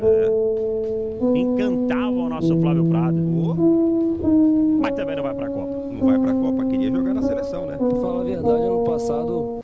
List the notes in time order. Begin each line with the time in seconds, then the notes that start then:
0.00 A3
1.19 B3
2.38 E3
3.57 E4
4.22 D#4
4.78 C#4
6.00 C4
7.21 C#4
7.78 B3
8.42 A#3